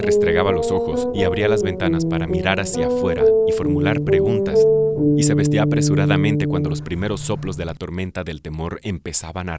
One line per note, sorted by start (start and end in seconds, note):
0.00 0.45 G#3
0.46 0.91 A#3
0.91 1.13 B3
1.16 1.39 A#3
1.39 1.60 G#3
1.60 1.81 F#3
1.81 2.27 E3
2.28 2.73 F#3
2.73 3.17 B3
3.17 3.60 A3
3.60 4.06 D3
4.07 4.51 G3
4.51 4.96 A3
4.97 6.77 D3